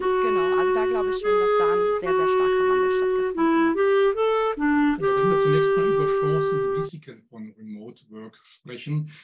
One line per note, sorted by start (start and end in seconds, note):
0.00 1.20 F#4
1.20 2.01 G#4
2.03 3.34 F#4
3.34 3.74 E4
3.74 4.14 G4
4.14 4.55 A4
4.56 4.97 D4
4.99 6.89 G4